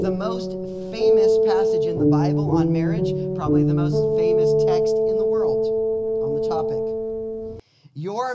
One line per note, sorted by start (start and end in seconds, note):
0.00 0.97 F#3
0.97 1.95 A3
1.97 2.46 D3
2.48 2.96 E3
2.96 3.45 F#3
3.45 3.91 D3
3.91 7.60 A3